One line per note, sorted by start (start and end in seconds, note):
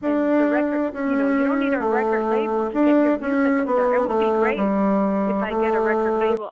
0.01 0.92 D4
0.93 1.79 C#4
1.79 2.70 A3
2.73 3.19 D4
3.20 3.66 C#4
3.66 4.07 B3
4.07 4.53 A3
4.56 5.47 G3
5.49 6.37 A3